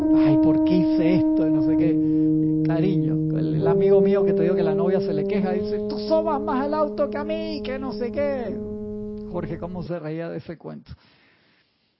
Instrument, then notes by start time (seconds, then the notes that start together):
tuba
0.00 D#4
1.79 D#3
3.59 G3
5.39 G#3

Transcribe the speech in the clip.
Ay, ¿por qué hice esto? Y no sé qué cariño. El, amigo mío que te digo que la novia se le queja, dice, tú sobas más el auto que a mí, que no sé qué. Jorge, ¿cómo se reía de ese cuento?